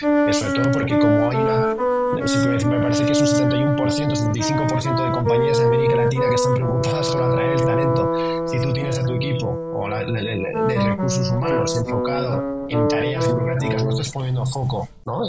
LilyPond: \new Staff \with { instrumentName = "bassoon" } { \time 4/4 \tempo 4 = 137 d'4 cis'4 d'4 a4 | b4 cis'4 d'2~ | d'2 dis'4 e'4 | ais2 b4 e4~ |
e1~ | e1 | a8 g8 fis4 e4 b,4 | cis4 d4 e4 a,4 | }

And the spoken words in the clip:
Eh, sobre todo porque como hay una, me parece que es un 71%, 75% de compañías de América Latina que están preocupadas por atraer el talento. Si tú tienes a tu equipo o de recursos humanos enfocado en tareas burocráticas no estás poniendo foco ¿no?